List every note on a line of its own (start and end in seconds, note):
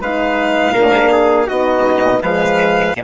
0.00 0.73 G#3
0.00 0.74 D#4
0.00 0.72 B4
0.00 1.48 F5
0.72 1.47 A#3
0.72 1.48 D4
0.72 1.09 A#4
1.11 1.46 G#4
1.46 2.22 B3
1.46 2.22 D#4
1.46 2.20 F#4
1.46 2.22 D#5
2.22 2.94 F3
2.22 2.94 G#3
2.22 2.94 B4
2.22 2.94 F5